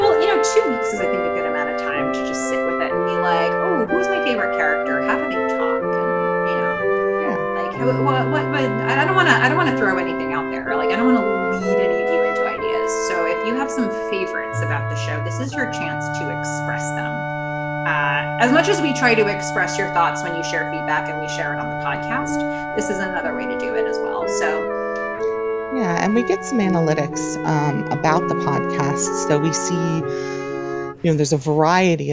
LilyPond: <<
  \new Staff \with { instrumentName = "trumpet" } { \time 4/4 \tempo 4 = 62 f''2 e''4 d''4 | g''8 f''8 e''4 d''2 | c''2. f''4 | e''4 c''4 cis''2 |
fis''1~ | fis''1~ | fis''4 e''8 d''8 cis''2 | b'4 cis''4 a'4 gis'4 | }
  \new Staff \with { instrumentName = "horn" } { \time 4/4 c''4 d''4. c''4. | d''4. c''4. b'4 | g'2. a'4 | b'4 a'2.~ |
a'1~ | a'1 | b'2 a'2~ | a'4 gis'4. fis'4 f'8 | }
  \new Staff \with { instrumentName = "trombone" } { \time 4/4 a'4 g'2 a'4 | g'4. a'16 ais'16 a'4 g'8 f'8 | e'2. c'4 | b4 e'2. |
d'1~ | d'1~ | d'4 e'2 fis'4~ | fis'4 cis'2. | }
  \new Staff \with { instrumentName = "tuba" } { \time 4/4 a4 b4 c'4 f4 | b4 c'4 f4 g4 | c2 c'4 a4 | gis4 a2 a,4 |
d1~ | d2. d'8 cis'8 | b8 a8 gis4 a4 fis8 e8 | dis4 f4 fis4 cis4 | }
>>